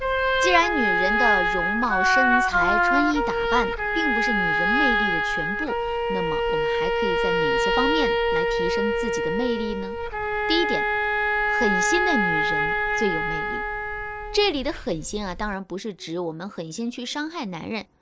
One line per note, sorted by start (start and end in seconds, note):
0.00 0.61 C5
0.61 1.87 G#4
1.89 2.51 F#4
2.51 3.13 F4
3.13 3.77 A#4
3.77 5.67 G#4
5.68 10.10 A#4
10.11 14.53 G#4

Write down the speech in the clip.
既然女人的容貌、身材、穿衣打扮并不是女人魅力的全部，那么我们还可以在哪些方面来提升自己的魅力呢？第一点，狠心的女人最有魅力。这里的狠心啊，当然不是指我们狠心去伤害男人，